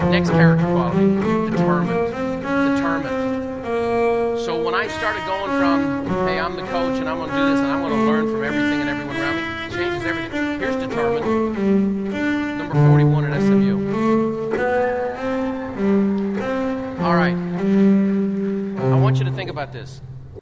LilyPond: \new Staff \with { instrumentName = "double bass" } { \time 4/4 \tempo 4 = 99 f8 e8 f8 g8 a8 f8 ais8 c'8 | cis'4 c'4 ais2 | dis'4 cis'4 fis4 c'4 | cis'4 a4 d'4 e'4 |
f'8 e'8 d'8 c'8 ais8 a8 g4 | d'4 d4 g4 a4 | b4 c'4 g4 c'4 | f4 g2 c4 | }